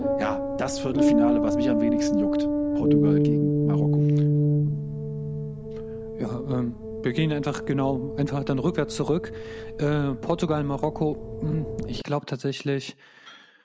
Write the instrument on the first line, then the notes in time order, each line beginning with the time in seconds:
tuba
0.00 C#4
0.97 D4
2.80 D3
4.64 A3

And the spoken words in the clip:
ja das Viertelfinale, was mich am wenigsten juckt. Portugal gegen Marokko. Ja, ähm, wir gehen einfach genau, einfach dann rückwärts zurück. Äh, Portugal, Marokko, hm, ich glaube tatsächlich,